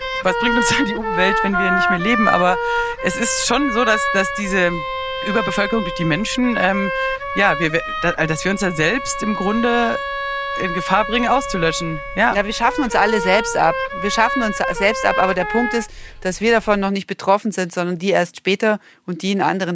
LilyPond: \new Staff \with { instrumentName = "oboe" } { \time 4/4 \tempo 4 = 121 c''8 ais'4. a'4 f'4 | d''4 ais'4 c''4 cis''4~ | cis''4 c''2.~ | c''4 cis''8 c''4 cis''4 dis''8~ |
dis''8 cis''2.~ cis''8~ | cis''1~ | cis''4. b'8 ais'4. c''8 | cis''4. c''16 ais'16 c''4 gis'4 | }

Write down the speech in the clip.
was bringt uns dann die Umwelt, wenn wir nicht mehr leben? Aber es ist schon so, dass, dass diese Überbevölkerung durch die Menschen, ähm, ja, wir, dass wir uns ja selbst im Grunde in Gefahr bringen, auszulöschen. Ja. Ja, wir schaffen uns alle selbst ab. Wir schaffen uns selbst ab, aber der Punkt ist, dass wir davon noch nicht betroffen sind, sondern die erst später und die in anderen